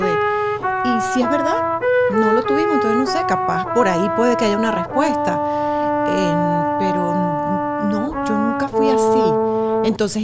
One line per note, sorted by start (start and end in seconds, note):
0.00 0.60 G#4
0.62 1.22 F#4
1.22 1.81 E4
1.81 2.12 B4
2.12 2.43 A4
2.44 3.06 G#4
3.06 3.66 F#4
3.66 4.89 E4
4.89 8.11 D4
8.13 8.70 C#4
8.70 9.92 A3